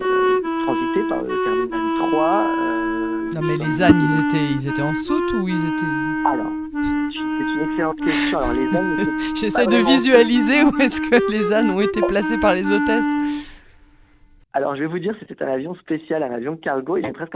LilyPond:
\new Staff \with { instrumentName = "clarinet" } { \time 4/4 \tempo 4 = 143 fis'4 e'2 fis'4 | e'1 | f'8 dis'8 d'2 dis'4 | f'4 dis'2. |
d'4 dis'2 d'4 | dis'2. f'4 | dis'8 d'8 c'8 d'8 dis'8 g'8 gis'8 d'8 | g'8 f'8 dis'4 d'2 | }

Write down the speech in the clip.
transité par le terminal 3. non, mais les ânes, ils étaient, ils étaient en soute ou ils étaient. Alors, c'est une excellente question. Alors, les ânes. J'essaie de visualiser où est-ce que les ânes ont été placés par les hôtesses. Alors, je vais vous dire, c'était un avion spécial, un avion cargo, et j'ai presque